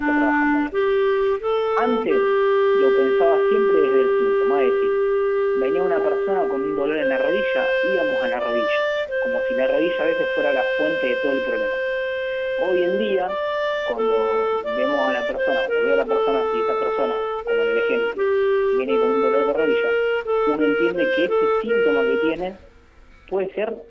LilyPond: \new Staff \with { instrumentName = "clarinet" } { \time 4/4 \tempo 4 = 86 d'4 g'4 a'4 g'4~ | g'1~ | g'2 c''2 | d''4 c''2.~ |
c''2. d''4 | a'4 d''4 c''8 ais'8 a'4~ | a'4 ais'4 g'4 a'4 | ais'4 a'8 ais'8 c''8 a'8 ais'4 | }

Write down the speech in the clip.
está trabajando bien. Antes lo pensaba siempre desde el síntoma, es decir, venía una persona con un dolor en la rodilla, íbamos a la rodilla, como si la rodilla a veces fuera la fuente de todo el problema. Hoy en día, cuando vemos a la persona, cuando veo a la persona, si esa persona, como en el ejemplo, viene con un dolor de rodilla, uno entiende que ese síntoma que tiene puede ser